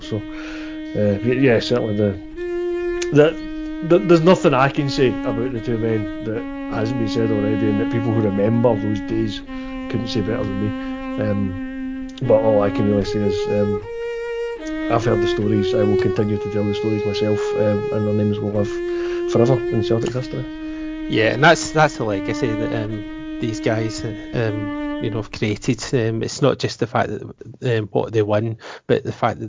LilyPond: \new Staff \with { instrumentName = "viola" } { \time 4/4 \tempo 4 = 76 dis'2. f'4 | dis'2 cis'4 dis'4 | cis'1 | c'2.~ c'8 cis'8~ |
cis'8 gis'4 ais'4 dis'8 f'8 fis'8~ | fis'8 gis'2. f'8~ | f'4. dis'2~ dis'8 | d'4 dis'2 d'4 | }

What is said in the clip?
So uh, yeah, certainly the, the, the there's nothing I can say about the two men that hasn't been said already, and that people who remember those days couldn't say better than me. Um, but all I can really say is um, I've heard the stories. I will continue to tell the stories myself, um, and their names will live forever in Celtic history. Yeah, and that's that's the legacy that um, these guys, um, you know, have created. Um, it's not just the fact that um, what they won, but the fact that